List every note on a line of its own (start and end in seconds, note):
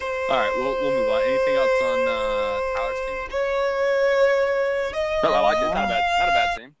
0.00 3.28 C5
3.30 4.93 C#5
4.93 5.75 D#5
5.76 6.58 F5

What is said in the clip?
all right, we'll we'll move on. Anything else on uh, Tyler's team? No, I like it. It's not a bad, not a bad team.